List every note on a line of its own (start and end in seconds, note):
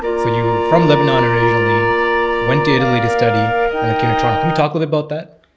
0.00 3.69 A#3
0.00 2.77 F4
0.00 3.69 D5
0.00 2.78 A#5
2.77 4.61 A#4
2.77 3.70 F5
3.69 4.62 D#4
3.69 4.61 D#5
3.69 4.62 G5